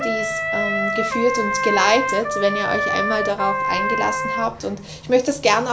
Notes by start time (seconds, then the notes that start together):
0.00 E5
1.10 C5
2.24 D5
3.38 C5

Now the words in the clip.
dies ähm, geführt und geleitet, wenn ihr euch einmal darauf eingelassen habt. Und ich möchte das gerne